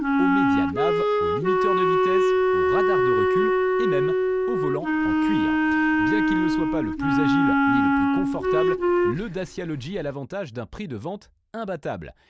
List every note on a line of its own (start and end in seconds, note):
0.00 0.71 C#4
0.72 1.41 G#4
1.41 4.81 F#4
4.81 6.95 D#4
6.97 8.39 C#4
8.39 8.75 F#4
8.78 9.13 F4